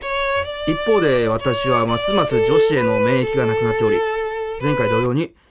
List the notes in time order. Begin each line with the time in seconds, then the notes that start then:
0.02 C#5
0.44 D5
1.39 C#5
1.88 D5
2.30 A4
2.75 B4
3.21 A4
4.59 B4